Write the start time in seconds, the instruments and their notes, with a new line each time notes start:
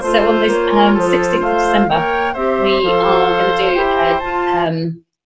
0.00 bassoon A3, clarinet F4, flute C5, oboe C5
0.46 bassoon A#3, flute C#5
0.74 oboe A#4
0.93 bassoon F3, oboe A4, flute C5
1.39 bassoon A3, oboe C5, flute F5
1.89 bassoon A#3, clarinet A#4, oboe C#5, flute G5
2.33 bassoon C4, clarinet G4, oboe C5, flute E5
2.82 bassoon F3, clarinet A4, flute F5
3.73 bassoon E4, clarinet G4, flute G5
4.19 clarinet F4, bassoon F4, flute A5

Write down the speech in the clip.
So on this um, 16th of December, we are going to do a um,